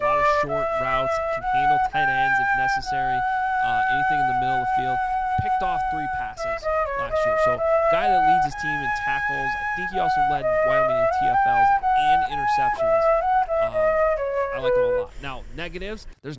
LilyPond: \new Staff \with { instrumentName = "flute" } { \time 4/4 \tempo 4 = 127 d''4 e''2 fis''4 | g''2 fis''2~ | fis''1~ | fis''4. e''8 dis''8 cis''8 dis''4 |
e''4 fis''4 gis''2~ | gis''4 fis''4 dis''4 e''8 fis''8 | g''4 fis''4 gis''4 e''4 | fis''8 e''8 dis''4 cis''4 b'4 | }